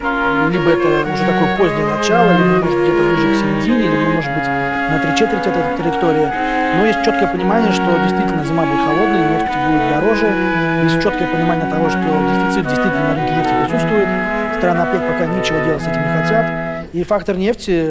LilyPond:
<<
  \new Staff \with { instrumentName = "flute" } { \time 4/4 \tempo 4 = 114 ais'4 cis''4 fis''4 dis''4 | f''8 dis''8 cis''2 c''4 | f''2. fis''4~ | fis''4 f''4 fis''2 |
gis''4 fis''2 gis''4~ | gis''4 fis''2. | dis''8 e''8 fis''4 e''2~ | e''4 dis''4 e''2 | }
  \new Staff \with { instrumentName = "oboe" } { \time 4/4 f'4 ais'8 c''8 cis''4. c''8~ | c''4 ais'2 gis'4~ | gis'2. ais'4 | gis'2 ais'2 |
cis''2 b'2~ | b'2~ b'8 ais'16 gis'16 ais'4 | fis'4 b'8 a'8 gis'2 | fis'8 gis'8 a'4 gis'2 | }
  \new Staff \with { instrumentName = "viola" } { \time 4/4 cis'4 f'4 ais'4 gis'4~ | gis'8 fis'8 f'4 e'8 dis'4. | cis'1 | dis'4 cis'2. |
e'2 dis'4 e'4~ | e'4 dis'4 cis'2 | b8 cis'8 dis'4 b2~ | b1 | }
  \new Staff \with { instrumentName = "cello" } { \time 4/4 ais2 fis4 gis4 | f4 ais8 gis8 g4 gis4 | cis4 cis'4 b4 ais4 | c'4 cis'4 fis2 |
cis'4 a4 b8 a8 gis8 fis8 | e4 b4 fis2 | b4 b,4 e8 fis8 gis8 a8 | b4 b,4 e2 | }
>>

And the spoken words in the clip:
либо это уже такое позднее начало, либо, может, где-то ближе к середине, либо, может быть, на три четверти этой траектории. Но есть четкое понимание, что действительно зима будет холодной, нефть будет дороже. Есть четкое понимание того, что дефицит действительно на рынке нефти присутствует. Страны ОПЕК пока ничего делать с этим не хотят. И фактор нефти,